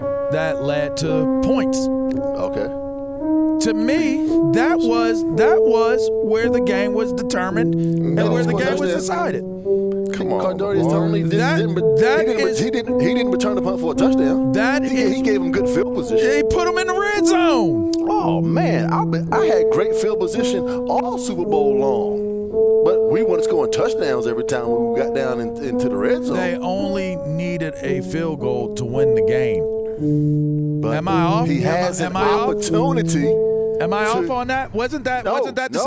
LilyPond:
\new Staff \with { instrumentName = "tuba" } { \time 4/4 \tempo 4 = 56 cis'4 c'4 cis'4 dis'4 | e'4 a4 b4 e4 | fis4 g8 fis8 e4 a4 | b4 c'4. b8 a4 |
e'4 e4 a4 b4 | gis4 a2 ais4 | b4 cis'4 fis8 gis8 a4 | d4 e8 fis8 gis8 e8 a4 | }